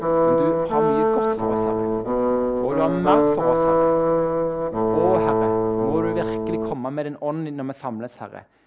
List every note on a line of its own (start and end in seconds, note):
0.00 0.67 E3
0.68 1.36 A3
1.36 2.03 A2
2.03 2.67 B2
2.67 3.00 C#3
3.02 3.36 D3
3.37 4.71 E3
4.71 6.73 A2